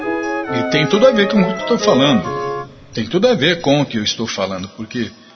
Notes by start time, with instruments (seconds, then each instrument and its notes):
0.00 tuba E4, trombone G#4, horn B4, trumpet G#5
0.22 horn C#5
0.44 tuba C4, trombone A4, horn D#5, trumpet F#5
0.70 trombone G#4
0.89 tuba C#4, horn C#5, trumpet E5
1.12 trumpet D#5
1.34 tuba F#3, trombone A4, trumpet E5
1.58 trombone D#4, horn C5
1.69 horn A#4
1.78 tuba G#3, trombone G#4, horn C5, trumpet D#5
2.02 trombone F#4
2.23 tuba C#3, trombone F4, horn G#4, trumpet C#5